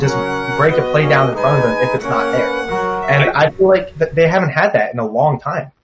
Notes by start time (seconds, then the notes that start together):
0.00 F#3 C#4 A#4 F#5
0.67 B3 F#4 D#5
0.98 A#3 C#4
1.33 G#3 D#4 B4 G#5
1.99 A#3 C#4 C#5 F#5
2.32 B4
2.64 F#3 F#4 A#4
3.01 E5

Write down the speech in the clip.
just break a play down in front of them if it's not there. And I, feel like they haven't had that in a long time.